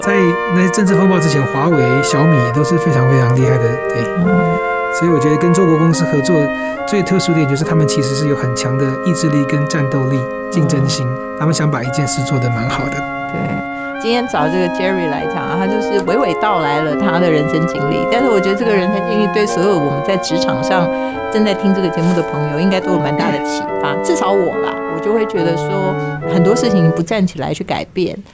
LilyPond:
<<
  \new Staff \with { instrumentName = "trumpet" } { \time 4/4 \tempo 4 = 71 d''4 dis''4 f''8 dis''8 d''4 | dis''4 f''4 cis''4 dis''4 | f''4 dis''2.~ | dis''2 f''2~ |
f''8 g''8 gis''4 g''4 f''4 | e''4 f''4 gis''4 g''4~ | g''2. fis''4 | e''2 fis''4 e''8 d''8 | }
  \new Staff \with { instrumentName = "horn" } { \time 4/4 ais'2 c''4 ais'4~ | ais'4 c''4 ais'4 gis'4~ | gis'1~ | gis'1~ |
gis'2 ais'4 gis'8 ais'8 | c''2. cis''4 | c''4 a'2. | b'4 a'2 gis'4 | }
  \new Staff \with { instrumentName = "trombone" } { \time 4/4 f'4 g'4 f'2 | g'4 f'2 dis'4 | cis'4 c'2.~ | c'2 cis'2~ |
cis'4 dis'4 cis'8 dis'8 f'4 | g'4 c'4 f'2 | dis'4 e'2 d'4~ | d'4 cis'4 d'8 cis'8 b4 | }
  \new Staff \with { instrumentName = "tuba" } { \time 4/4 ais4 g4 a4 ais4 | a8 g8 a4 ais4 c'4 | cis'4 gis2.~ | gis2 cis'4 cis4 |
cis'4 c'4 ais8 c'8 cis'4 | c'4 gis8 g8 f4 ais4 | c'4 cis'2 d'4 | g4 a4 d4 e4 | }
>>